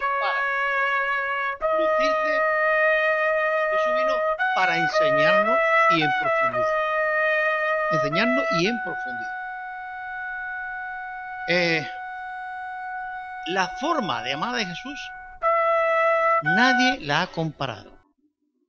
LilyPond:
\new Staff \with { instrumentName = "trumpet" } { \time 4/4 \tempo 4 = 113 cis''2. dis''4~ | dis''1~ | dis''16 fis''4 dis''4 e''4 fis''8 e''16~ | e''16 dis''2. e''8.~ |
e''16 fis''2.~ fis''8.~ | fis''1~ | fis''1~ | fis''4 e''2 fis''4 | }